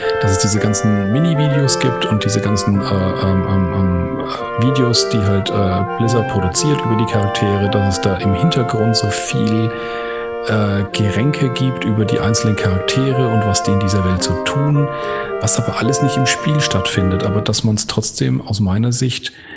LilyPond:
<<
  \new Staff \with { instrumentName = "flute" } { \time 4/4 \tempo 4 = 110 f''2 e''4 d''4~ | d''4 c''2. | d''4 e''4 f''8. g''4~ g''16 | a''4 g''2 f''4~ |
f''4 d''2. | c''2 d''4 dis''4 | f''4 d''4 c''4 d''4 | e''4 f''4 d''4 dis''4 | }
  \new Staff \with { instrumentName = "clarinet" } { \time 4/4 c''4 d''4. c''4. | b'4 g'2. | ais'2 a'8. ais'16 c''8. ais'16 | a'4 d''4 c''8 ais'8 a'4 |
c''4 ais'2. | a'2 ais'2 | c''4 ais'4 g'8 a'8 ais'4~ | ais'4 c''4 ais'2 | }
  \new Staff \with { instrumentName = "trombone" } { \time 4/4 a'4 g'4. a'16 ais'16 a'4 | g'8 f'8 e'2. | f'4 g'4 c'8 f'4 e'8 | f'2 e'4 c'4 |
f'1~ | f'2. g'4 | f'2 dis'4 f'4 | g'4 f'2 g'4 | }
  \new Staff \with { instrumentName = "tuba" } { \time 4/4 a4 b4 c'4 f4 | g4 c2 c'4 | ais8 a8 g4 f4 c4 | f4 ais4 c'4 f4 |
a4 ais2. | f2 ais4 a8 g8 | a4 ais4 c'4 ais8 gis8 | g4 a4 ais4 dis4 | }
>>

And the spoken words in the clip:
dass es diese ganzen Mini-Videos gibt und diese ganzen äh, ähm, ähm, ähm, Videos, die halt äh, Blizzard produziert über die Charaktere, dass es da im Hintergrund so viel äh, Geränke gibt über die einzelnen Charaktere und was die in dieser Welt zu so tun, was aber alles nicht im Spiel stattfindet, aber dass man es trotzdem aus meiner Sicht